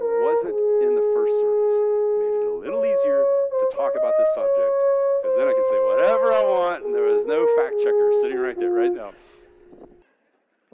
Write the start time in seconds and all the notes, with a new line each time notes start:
0.00 A#4
0.44 G#4
2.65 C#5
3.50 C5
3.74 C#5
3.94 D#5
4.37 C#5
5.23 C5
6.81 G#4
7.24 A#4
7.68 G#4
8.30 F#4
8.56 F4